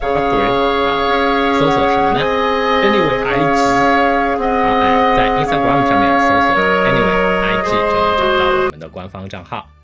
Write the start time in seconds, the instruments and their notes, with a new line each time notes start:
0.00 bassoon C#3, clarinet G#4, oboe C#5, flute F5
1.07 bassoon C#4
1.64 flute F#5
2.15 bassoon C4, oboe D#5, flute G#5
3.27 bassoon C#4, oboe C#5, flute F5
4.37 bassoon C4, oboe D#5, flute F#5
5.44 bassoon C#4, oboe C#5, flute F5
6.54 bassoon F#3, clarinet A#4, flute D#5
7.62 bassoon G#3, clarinet G#4, oboe C5
8.17 clarinet F#4